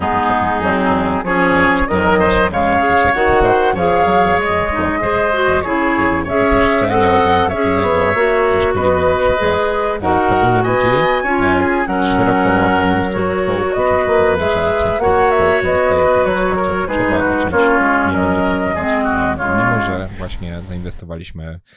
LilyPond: <<
  \new Staff \with { instrumentName = "flute" } { \time 4/4 \tempo 4 = 96 gis'2 cis''4 dis''4 | f''4 fis''4 f''4 dis''4~ | dis''4 cis''4 e''4 fis''4 | e''2 dis''2 |
fis''4 gis''2 fis''4~ | fis''4 cis''4 dis''4 e''4 | fis''8 e''8 dis''4 cis''4 b'4 | cis''4 dis''2 cis''4 | }
  \new Staff \with { instrumentName = "oboe" } { \time 4/4 dis'2 gis'4 ais'8 c''8 | cis''4. c''8 cis''2 | c''4 gis'4 cis''4 dis''4 | cis''2 b'2 |
ais'4 dis''4 cis''8 gis'8 ais'4~ | ais'2 b'2 | cis''4. b'4 ais'8 gis'8 fis'8 | f'4 ais'4 gis'8 fis'8 f'4 | }
  \new Staff \with { instrumentName = "clarinet" } { \time 4/4 b4 c'4 cis'4 fis4 | gis8 gis'8 fis'4 gis'4. dis'8 | gis'8 fis'8 e'4 gis'4 a'4 | gis'4 fis'2 gis'4 |
fis'2 f'4 cis'4~ | cis'4 fis'2 gis'4 | fis'2. dis'4 | cis'2 c'4 gis4 | }
  \new Staff \with { instrumentName = "bassoon" } { \time 4/4 gis4 fis4 f4 dis4 | cis4 dis4 f8 fis8 gis4~ | gis4 cis4 cis'4 c'4 | cis'8 b8 ais4 b4 gis4 |
dis'4 b4 cis'4 fis4~ | fis2 b8 ais8 gis4 | ais4 b4 fis4 gis4 | ais8 gis8 fis4 gis4 cis4 | }
>>